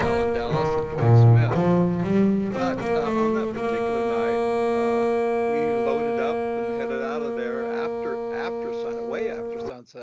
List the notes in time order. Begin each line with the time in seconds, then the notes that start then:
0.00 A#3
0.51 D#3
1.00 A#2
1.54 F3
2.03 G3
2.52 C4
2.80 A#3
3.04 A3
3.56 A#3